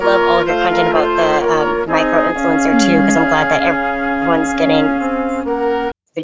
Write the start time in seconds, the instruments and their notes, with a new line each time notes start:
0.00 bassoon A#3, clarinet F4, oboe A#4, flute C#5
0.46 bassoon A3, oboe C5, flute F5
0.71 oboe A#4
0.93 flute C5, oboe C5
1.39 bassoon A#3, oboe A#4, flute C#5
1.86 bassoon C4, clarinet D#4, oboe G#4, flute D#5
2.33 bassoon C#4, clarinet C#4, flute F5
3.60 bassoon C#3
4.54 bassoon C#4
4.99 bassoon C4
5.44 bassoon A#3, oboe A#4, flute F#5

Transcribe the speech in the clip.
love all of your content about the um, micro influencer too, because mm-hmm. I'm glad that everyone's getting the